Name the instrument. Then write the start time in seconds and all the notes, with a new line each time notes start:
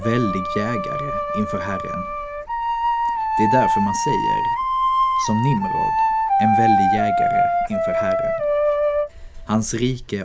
flute
0.00 D5
2.46 A#5
3.16 A5
3.86 A#5
4.56 C6
5.24 A#5
5.59 A5
6.28 G5
6.97 F5
7.70 E5
8.39 D5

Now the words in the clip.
väldig jägare inför Herren. Det är därför man säger, som Nimrod, en väldig jägare inför Herren. Hans rike